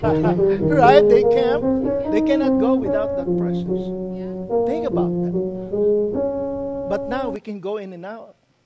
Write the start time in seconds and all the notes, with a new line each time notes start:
0.02 D#3
0.23 F3
0.37 G3
0.61 D#3
0.83 G#3
1.22 A#3
1.61 C4
1.84 C#4
2.04 D#4
2.41 C4
2.85 C#4
3.25 F3
3.68 F#3
4.49 A#3
4.91 F3
5.32 F#3
5.71 G#3
6.14 C#4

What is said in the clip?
right? They camp. They cannot go without that presence. Yeah. Think about that. But now we can go in and out,